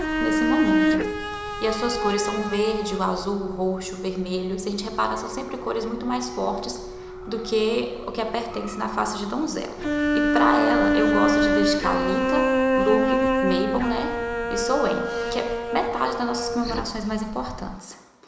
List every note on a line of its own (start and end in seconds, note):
0.00 0.98 D#4
1.01 2.98 G#4
2.98 9.83 F#4
9.83 11.80 D4
11.83 13.80 C4
13.82 16.77 A#3